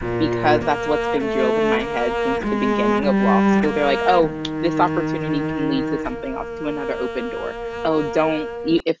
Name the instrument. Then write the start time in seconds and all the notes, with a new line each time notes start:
cello
0.01 A#2
0.61 A#3
1.20 A3
1.80 A#3
2.43 G#3
3.02 G3
3.65 A#3
4.23 D#3
6.06 A#3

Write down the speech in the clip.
because that's what's been drilled in my head since the beginning of law school. They're like, "Oh, this opportunity can lead to something else, to another open door. Oh, don't if